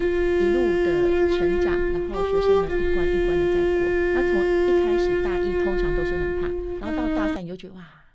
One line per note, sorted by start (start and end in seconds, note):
0.00 2.13 F4
2.13 2.67 G4
2.67 6.82 F4
6.83 7.36 D#4